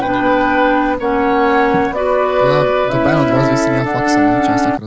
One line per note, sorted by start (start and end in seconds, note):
0.00 0.99 B3
0.00 0.98 D4
0.00 0.95 B4
0.00 0.96 G5
0.99 1.89 A#3
0.99 1.94 C#4
0.99 1.94 C#5
0.99 1.93 F#5
1.89 2.85 B3
1.89 2.89 F#4
1.89 2.88 D5
1.96 3.34 B4
2.88 3.83 C#4
2.88 3.84 E4
2.88 3.84 E5
3.34 4.77 A4
3.83 4.77 D4
3.83 4.31 D4
3.83 4.77 F#5
4.31 4.77 C#4